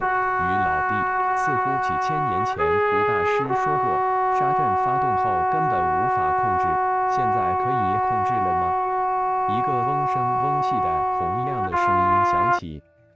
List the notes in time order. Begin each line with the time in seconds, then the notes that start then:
0.00 F#4
2.58 G#4
3.48 F#4
11.72 F4